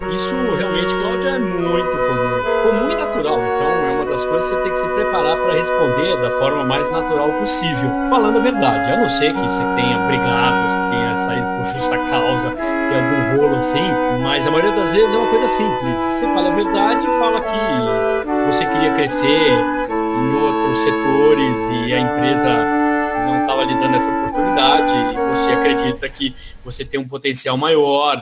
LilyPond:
<<
  \new Staff \with { instrumentName = "flute" } { \time 4/4 \tempo 4 = 74 cis''2 dis''4 e''4 | fis''4 dis''2.~ | dis''8 fis''2 f''4 fis''8~ | fis''2.~ fis''8 e''8~ |
e''8 fis''4 gis''4 a''4 gis''8~ | gis''8 a''4 e''4 fis''4 gis''8~ | gis''8 a''2~ a''8 fis''4~ | fis''8 g''8 a''4 g''4 fis''4 | }
  \new Staff \with { instrumentName = "oboe" } { \time 4/4 ais'2 b'2 | cis''4 b'2.~ | b'2 ais'8 gis'4 ais'8~ | ais'2~ ais'8 b'4 gis'8~ |
gis'8 b'2.~ b'8~ | b'8 a'8 b'8 cis''8 b'8 a'4 b'8~ | b'8 cis''2~ cis''8 a'4~ | a'2 b'4 cis''4 | }
  \new Staff \with { instrumentName = "clarinet" } { \time 4/4 fis'2. gis'4 | fis'1~ | fis'8 dis'4 cis'2~ cis'8~ | cis'2~ cis'8 dis'4 e'8~ |
e'8 dis'4 e'4 fis'4 e'8~ | e'4. a'8 g'8 fis'8 e'8 d'8~ | d'8 e'2~ e'8 d'4~ | d'4 e'4 d'4 cis'4 | }
  \new Staff \with { instrumentName = "bassoon" } { \time 4/4 fis2 b4 ais8 gis8 | ais4 b2.~ | b4. cis'4 cis4 fis8~ | fis2~ fis8 b4 cis'8~ |
cis'8 b4 e'4 dis'4 e'8 | d'8 cis'8 b8 a4 d'8 cis'8 b8~ | b8 a2~ a8 d4 | d'4 cis'4 b4 ais4 | }
>>